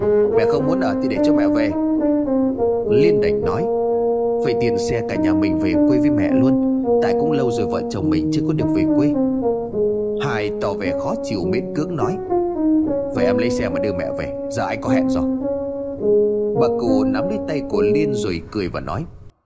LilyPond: \new Staff \with { instrumentName = "tuba" } { \time 4/4 \tempo 4 = 105 gis8 ais8 c'4 d'4 dis'8 d'8 | c'8 ais8 gis4 ais2~ | ais4 dis'4 d'4 c'4 | ais2 dis4 dis'8 d'8 |
c'8 ais8 gis2 cis'4 | fis4 fis'8 f'8 dis'8 cis'8 b4 | cis'2 c'4 cis'4 | gis4 ais8 c'8 cis'4 gis4 | }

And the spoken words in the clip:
Mẹ không muốn ở thì để cho mẹ về. Liên đành nói. Phải tiện xe cả nhà mình về quê với mẹ luôn. Tại cũng lâu rồi vợ chồng mình chưa có được về quê. Hải tỏ vẻ khó chịu miễn cưỡng nói. Vậy em lấy xe mà đưa mẹ về. Giờ anh có hẹn rồi. Bà cụ nắm lấy tay của Liên rồi cười và nói,